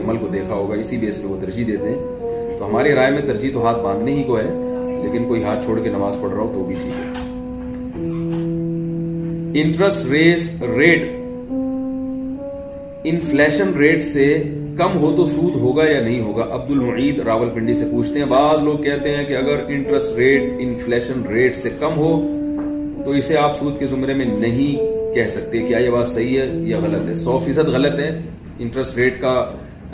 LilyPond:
\new Staff \with { instrumentName = "tuba" } { \time 4/4 \tempo 4 = 68 fis2 b8 ais8 gis4 | ais4 b2.~ | b4 e2. | b4 c'4 cis'4 d'4 |
d4 d'4 cis'4 b8 cis'8 | d'4. cis'8 b8 a8 b4 | cis'4 d'4 cis'4. b8 | a4 b4 e2 | }